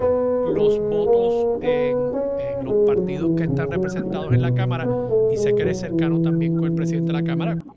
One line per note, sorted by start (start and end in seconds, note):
0.00 0.53 B3
0.54 1.05 G#3
1.05 1.59 A#3
1.63 2.12 B3
2.12 2.65 C#4
2.68 2.94 G#3
2.95 3.20 F#3
3.20 3.47 E3
3.48 3.73 C#3
3.73 4.27 F#3
4.29 4.82 B2
4.82 5.09 B3
5.09 5.35 A3
5.35 5.62 G#3
5.63 5.89 F#3
5.89 7.60 E3